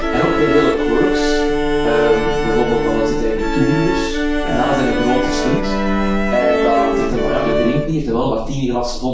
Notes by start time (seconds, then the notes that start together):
0.00 C#4 E4 A4 E5
0.76 D4 F#5
1.49 D3
3.38 C#4 E4 A5
4.10 D4 F#5
4.49 C#4
4.90 B3 B4
5.29 A3
5.61 G3 E5
6.37 A3 C#4 A4
6.75 G4
7.13 D3 A3 F#4 D5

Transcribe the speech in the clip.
En ook de hele quirks. Ehm, bijvoorbeeld, dan zit hij in die tourbus, Ja. na zijn grote stunt. En dan zegt hij van, ja, ik drink niet, heeft hij wel een glas vol